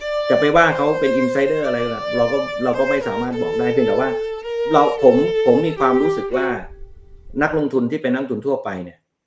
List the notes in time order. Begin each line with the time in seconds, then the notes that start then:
0.00 D5
0.57 C5
1.63 D5
2.73 C5
3.01 A#4
3.32 A4
4.42 A#4
4.97 A4
5.75 G4
6.32 F#4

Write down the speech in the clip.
จะไปว่าเขาเป็นอินไซเดอร์อะไรนะเราก็เราก็ไม่สามารถบอกได้เพียงแต่ว่าเราผมผมมีความรู้สึกว่านักลงทุนที่เป็นนักลงทุนทั่วไปเนี่ย